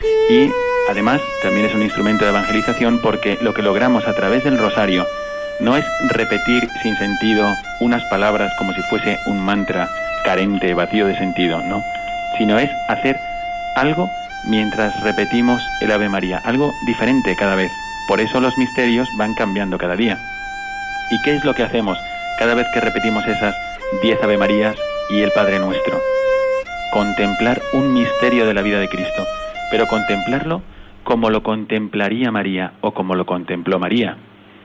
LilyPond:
\new Staff \with { instrumentName = "violin" } { \time 4/4 \tempo 4 = 63 a'8 b'8 cis''4 e''4 d''4~ | d''2 e''8 f''8 g''4 | f''2 e''4 f''4~ | f''2. g''4~ |
g''4 a''2.~ | a''4 g''2 f''4~ | f''4 c''4 d''4 c''4 | f''4 cis''4 dis''4 f''4 | }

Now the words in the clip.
Y además también es un instrumento de evangelización porque lo que logramos a través del rosario no es repetir sin sentido unas palabras como si fuese un mantra carente, vacío de sentido, no, sino es hacer algo mientras repetimos el Ave María, algo diferente cada vez. Por eso los misterios van cambiando cada día. ¿Y qué es lo que hacemos cada vez que repetimos esas diez Ave Marías y el Padre Nuestro? Contemplar un misterio de la vida de Cristo, pero contemplarlo como lo contemplaría María o como lo contempló María.